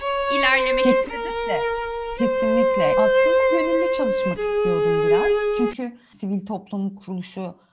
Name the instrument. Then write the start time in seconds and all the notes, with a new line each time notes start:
violin
0.00 C#5
0.51 C5
1.09 A#4
2.17 C5
4.35 G#4